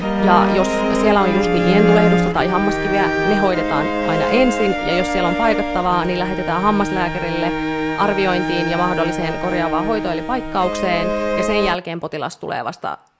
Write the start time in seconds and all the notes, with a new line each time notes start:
0.00 G3 A#3 A#4 D#5
0.57 G#3 C4
1.15 G3 D4 G#4 F5
1.44 F3
2.34 D#3 D#4 G4 G5
3.52 G#3 C5 F5
4.67 A#3 D4 A#4
5.87 D#3 D#4 G5
10.58 G#3 C5 D#5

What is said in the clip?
Ja jos siellä on justi ientulehdusta tai hammaskiveä, ne hoidetaan aina ensin. Ja jos siellä on paikattavaa, niin lähetetään hammaslääkärille arviointiin ja mahdolliseen korjaavaan hoitoon eli paikkaukseen. Ja sen jälkeen potilas tulee vasta